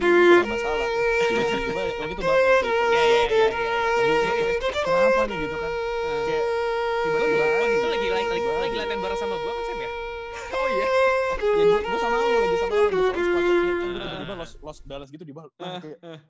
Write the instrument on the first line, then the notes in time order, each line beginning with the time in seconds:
violin
0.01 F4
0.43 A#4
2.21 C5
2.63 A#4
3.28 A4
3.50 A#4
4.60 C5
4.73 D5
4.84 C5
5.28 A#4
10.50 C5
11.40 G#4
11.84 A#4
12.70 G#4
12.92 F#4
13.15 F4